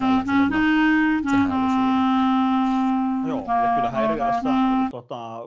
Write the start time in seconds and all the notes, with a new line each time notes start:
0.00 C4
0.25 C#4
0.49 D#4
1.23 C#4
1.48 C4
3.45 A#3
3.92 A3
4.17 A#3
4.41 C4